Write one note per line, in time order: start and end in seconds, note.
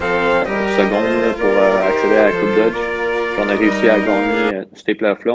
0.00 0.44 F3
0.00 0.45 C4
0.00 0.46 A4
0.00 0.45 F5
0.45 0.91 G3
0.45 0.90 G4
0.45 0.91 A#4
0.45 1.36 D#5
0.90 1.36 A3
0.90 1.80 F4
0.90 1.35 C5
1.35 1.82 A#3
1.35 2.26 A#4
1.35 1.82 D5
1.80 2.27 D#3
1.80 2.26 G4
1.80 2.72 C5
2.26 2.73 F3
2.26 3.63 F4
2.26 2.71 A4
2.72 3.40 A#3
2.72 4.32 A#4
2.72 3.61 D5
3.40 3.63 G#3
3.61 4.07 G3
3.61 4.31 D#4
3.61 4.06 D#5
4.06 4.51 A#3
4.06 4.51 F5
4.32 4.51 D4
4.32 4.51 G#4